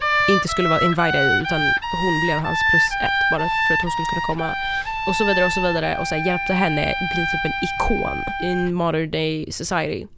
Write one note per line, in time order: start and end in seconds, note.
0.00 0.46 D5
0.47 0.96 E5
0.97 1.43 F#5
1.43 1.79 G5
1.81 2.42 A#5
2.43 2.90 A5
2.90 3.37 G5
3.37 3.86 A5
3.86 4.34 A#5
4.38 4.84 G5
4.84 5.81 A5
5.82 8.71 G5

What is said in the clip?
inte skulle vara invited utan hon blev hans plus ett bara för att hon skulle kunna komma. Och så vidare och så vidare och så här, hjälpte henne bli typ en ikon in modern day society.